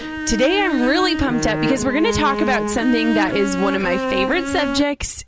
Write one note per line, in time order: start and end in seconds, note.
0.00 1.26 D#4
1.28 1.76 D#3
1.76 2.77 G#3
2.79 3.29 D#4
3.30 3.80 C#4
3.81 4.31 C4
4.32 4.82 C#4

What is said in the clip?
Today I'm really pumped up because we're going to talk about something that is one of my favorite subjects.